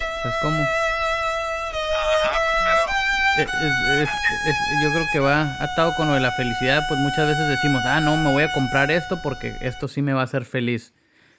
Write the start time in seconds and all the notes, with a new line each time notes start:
0.00 E5
1.73 D#5
2.33 E5
2.87 G5
3.47 F#5
4.04 G#5
5.21 F#5